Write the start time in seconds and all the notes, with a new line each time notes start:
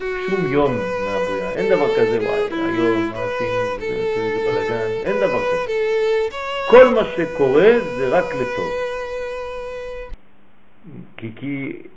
0.00 F#4
0.64 B4
1.56 A4
2.19 G#4
2.50 E4
3.15 B4
3.80 A4
5.05 B4
5.67 A4
6.31 C#5
6.94 B4